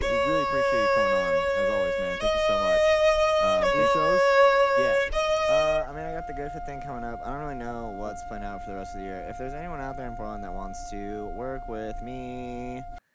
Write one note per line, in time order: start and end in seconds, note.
0.01 2.20 C#5
2.20 3.63 D#5
3.63 5.09 C#5
5.12 5.85 D#5
5.85 12.98 F5